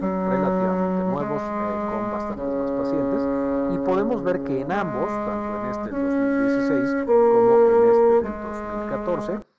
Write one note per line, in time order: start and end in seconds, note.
0.00 1.18 F#3
1.19 2.35 G#3
2.35 4.71 C#3
4.71 5.88 G#3
5.90 7.06 C#4
7.06 8.22 A#3
8.22 9.40 G#3